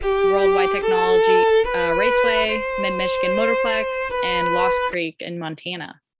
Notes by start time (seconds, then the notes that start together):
0.02 G4
0.82 A4
1.64 B4
2.47 C5
4.10 B4